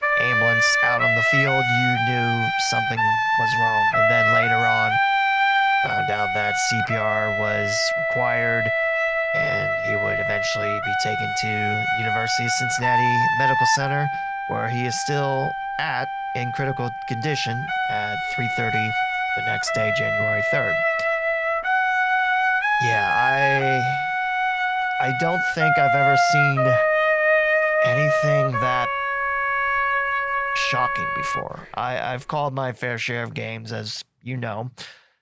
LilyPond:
\new Staff \with { instrumentName = "trumpet" } { \time 4/4 \tempo 4 = 61 d''4 e''8 fis''8 g''4 a''4 | e''8 fis''8 g''4 fis''4 e''4~ | e''2. fis''4~ | fis''4 a''4 g''2~ |
g''2 fis''2 | e''2 fis''4 gis''4 | fis''2 f''4 dis''4~ | dis''4 cis''2. | }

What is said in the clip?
ambulance out on the field, you knew something was wrong. And then later on, found out that CPR was required and he would eventually be taken to University of Cincinnati Medical Center where he is still at in critical condition at 3:30 the next day January 3rd. Yeah, I I don't think I've ever seen anything that shocking before. I, I've called my fair share of games, as you know,